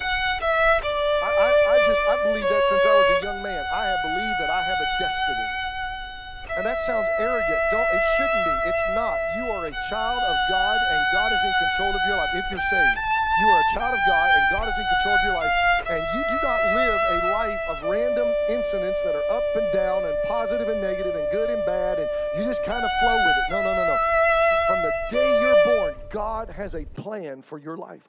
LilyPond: \new Staff \with { instrumentName = "violin" } { \time 4/4 \tempo 4 = 74 fis''8 e''8 d''2 cis''4 | fis''1 | e''1 | fis''2.~ fis''8 g''8 |
a''4 g''4 fis''4 f''8 e''8~ | e''2 d''2~ | d''1 | fis''4 e''2 d''4 | }